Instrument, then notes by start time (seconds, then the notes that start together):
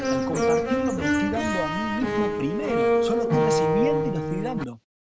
double bass
0.00 C4
0.37 A#3
0.65 C4
1.01 D4
1.36 D#4
2.02 G#3
2.68 A#3
3.31 D#3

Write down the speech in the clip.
Al compartirlo me lo estoy dando a mí mismo primero. Yo lo estoy recibiendo y lo estoy dando.